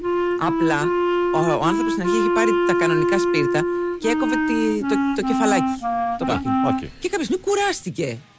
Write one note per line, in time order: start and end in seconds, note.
0.00 0.40 F4
0.40 0.78 E4
0.78 1.58 F4
1.60 2.00 E4
2.00 4.00 F4
4.00 4.78 D#4
4.78 5.18 C#4
5.18 5.78 C4
5.79 6.19 A#3
6.19 6.29 C4
6.31 6.41 C#4
6.41 6.81 C4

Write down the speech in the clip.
Απλά ο, ο άνθρωπος στην αρχή είχε πάρει τα κανονικά σπίρτα και έκοβε τη- το, το κεφαλάκι. Το Α, κόκκινο. οκ. Και κάποια στιγμή κουράστηκε.